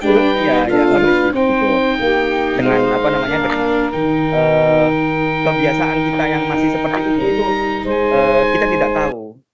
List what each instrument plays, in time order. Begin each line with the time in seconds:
0.00 tuba G3, viola D4, saxophone B4, oboe G5
0.34 viola D#4
0.65 tuba D4, viola F4, saxophone A4, oboe F5
1.02 saxophone B4
1.32 tuba C4, viola D#4, saxophone C5, oboe G5
1.99 tuba A#3, saxophone G4
2.61 tuba G#3, saxophone C5, oboe F5
3.26 tuba A#3, viola D4, saxophone A#4
3.91 tuba D#3, viola D#4, oboe G5
6.53 tuba D#4
7.19 tuba G3, oboe A#5
7.84 tuba G#3, saxophone C5, oboe G#5